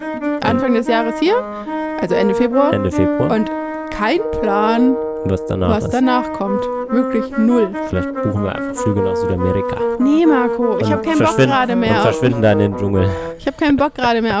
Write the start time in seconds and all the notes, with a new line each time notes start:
0.00 D#4
0.20 D4
0.41 C4
0.85 D#4
1.25 G#3
1.65 D#4
2.08 A#3
2.50 C4
2.90 D4
3.34 D#4
4.15 D#3
6.00 D#4
6.45 B3
6.87 C4
7.31 C#4
7.48 E4
7.73 D#4
7.92 C#4
8.14 C4
8.34 G#3
8.52 C#4
8.75 B3
8.94 A#3
9.37 B3
9.76 A#3
9.98 G#3
10.23 A#3
10.59 B3
10.83 A3
11.03 G#3
11.25 A3
11.48 G#3
11.67 F#3
11.88 E3
12.07 D#3
12.29 C#3
12.49 D#3
12.70 B2
12.93 E3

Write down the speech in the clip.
Anfang des Jahres hier, also Ende Februar, Ende Februar. und kein Plan, was danach was danach kommt. Wirklich null. Vielleicht buchen wir einfach Flüge nach Südamerika. Nee, Marco, ich Und habe keinen Bock gerade Und mehr. Auf, verschwinden da in den Dschungel. ich habe keinen Bock gerade mehr